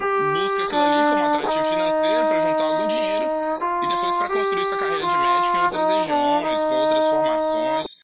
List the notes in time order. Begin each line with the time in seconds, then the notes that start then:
0.00 G4
0.70 D4
1.46 D#4
3.60 F4
4.29 G4
5.01 F4
5.72 D#4
6.08 D4
6.42 D#4